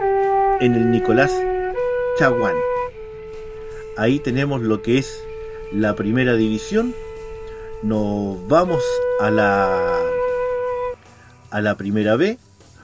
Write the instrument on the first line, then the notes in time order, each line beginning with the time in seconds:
flute
0.00 G4
0.57 F#4
1.73 B4
2.88 A4
8.66 B4